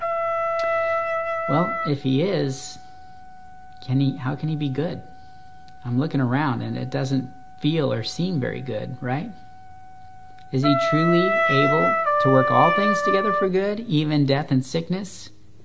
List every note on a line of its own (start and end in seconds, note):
0.00 1.92 E5
1.92 10.62 F#5
10.62 12.05 E5
12.05 13.50 D5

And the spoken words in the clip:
Well, if he is, can he how can he be good? I'm looking around and it doesn't feel or seem very good, right? Is he truly able to work all things together for good, even death and sickness?